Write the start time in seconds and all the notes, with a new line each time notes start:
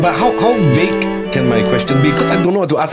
0.00 A3 E4 A4 C#5
0.62 G3
1.23 F#3 A3 D5
1.85 E3 B3 G4 E5
2.16 C#4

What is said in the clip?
But how how vague can my question be? Because I don't know what to ask.